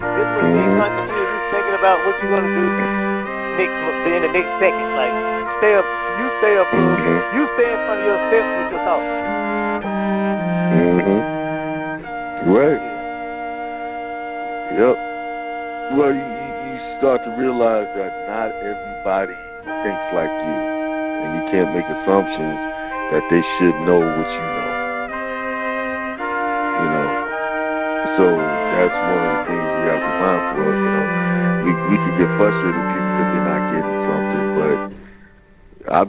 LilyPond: <<
  \new Staff \with { instrumentName = "trumpet" } { \time 4/4 \tempo 4 = 55 ais'8 c''8 d''2 dis''4 | f''4 d''2 dis''4 | f''4 g''2 f''4~ | f''1~ |
f''2 g''2~ | g''2 f''4 dis''4 | f''4 g''4 f''4 dis''4 | d''4 c''2 b'4 | }
  \new Staff \with { instrumentName = "trumpet" } { \time 4/4 f'4 ais'4 b'4 c''4~ | c''4 ais'2~ ais'8 a'8 | ais'1~ | ais'1~ |
ais'1~ | ais'4 c''4 d''4 c''4 | ais'2 c''8 d''8 g'8 a'8 | b'4 c''8 ais'8 a'4 g'4 | }
  \new Staff \with { instrumentName = "trombone" } { \time 4/4 d'8 dis'8 f'4 g'2 | f'2. dis'4 | d'4 dis'2 d'4~ | d'1~ |
d'2 dis'2~ | dis'4 g'2. | f'4 dis'4. d'8 dis'8 f'8 | g'2 d'2 | }
  \new Staff \with { instrumentName = "cello" } { \time 4/4 ais,4 ais4 g4 c'4 | a4 ais2 c'4 | ais8 gis8 g8 f8 dis4 ais4~ | ais1~ |
ais2 dis'2~ | dis'2 b4 c'4 | d'4 dis'4 a8 b8 c'4 | g8 f8 e4 fis4 g4 | }
>>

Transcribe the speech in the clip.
This what being Mhm. conscious is. You're thinking about what you're gonna do next in the next second. Like stay up, you stay above, Mhm. you stay in front of your steps with your thoughts. Mm hmm Right. Yeah. Yep. Well, you you start to realize that not everybody thinks like you, and you can't make assumptions that they should know what you know. You know, so that's one of the things we got to be mindful of. You know, we we could get frustrated with people because they're not getting something, but I've